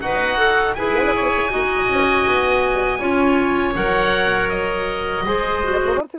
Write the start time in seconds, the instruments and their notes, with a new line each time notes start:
0.00 double bass D#4, oboe F#4 F#5, clarinet B4
0.37 clarinet A4
0.74 double bass E4, clarinet G#4, oboe B4 G#5
1.15 oboe C#5
1.50 double bass D#4, clarinet F#4, oboe D#5
1.88 double bass C#4
2.26 double bass B3
2.99 double bass C#4, clarinet F4, oboe C#5
3.74 double bass F#3, clarinet A#4, oboe F#5
4.49 oboe D#5
5.25 double bass G#3, clarinet G#4, oboe C5
5.63 clarinet F#4